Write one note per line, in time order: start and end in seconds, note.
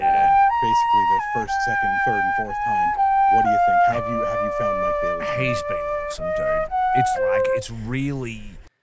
0.00 0.49 G5
0.49 1.19 A#5
1.19 1.44 G#5
1.47 2.46 G5
2.47 2.96 G#5
2.96 3.45 G5
3.45 3.93 F5
3.93 6.16 D5
6.17 6.67 D#5
6.68 7.15 F#5
7.15 7.65 C5